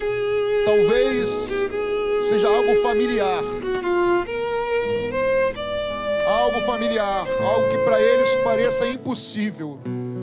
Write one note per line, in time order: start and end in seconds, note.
0.00 1.47 G#4
1.49 1.70 G4
1.70 3.62 G#4
3.62 3.83 F#4
3.83 4.25 F4
4.26 5.11 A#4
5.11 5.53 C5
5.55 7.25 D5
7.25 8.94 C5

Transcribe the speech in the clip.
talvez seja algo familiar. Algo familiar, algo que para eles pareça impossível.